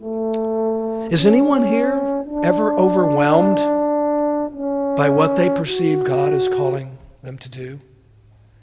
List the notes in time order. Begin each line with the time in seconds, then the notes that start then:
0.00 A3
1.13 C#4
2.25 D4
4.51 C#4
5.65 F#4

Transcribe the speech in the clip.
Is anyone here ever overwhelmed by what they perceive God is calling them to do?